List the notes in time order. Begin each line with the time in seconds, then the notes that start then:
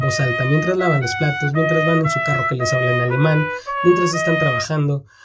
0.00 D#5
0.78 E5
1.01 F#5
1.54 D#5
2.03 E5
2.59 D#5
3.09 B4
3.65 C#5
4.12 D#5